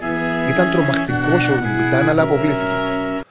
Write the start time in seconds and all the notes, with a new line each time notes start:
0.00 E3 B3 G#4 E5
0.54 C#4
1.07 B2 D4 F#4 F#5
1.62 E4 G#4
2.15 F#3 C#4 A#4 E5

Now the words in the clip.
Ήταν τρομακτικός ο Ιουμπιτάνα, αλλά αποβλήθηκε.